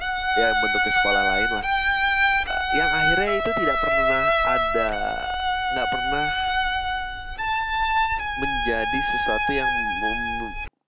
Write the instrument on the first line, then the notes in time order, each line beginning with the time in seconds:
violin
0.00 F#5
1.62 G5
2.46 F#5
3.26 E5
4.92 F#5
7.37 A5
8.19 G#5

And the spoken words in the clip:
ya bentuknya sekolah lain lah uh, yang akhirnya itu tidak pernah ada nggak pernah menjadi sesuatu yang mem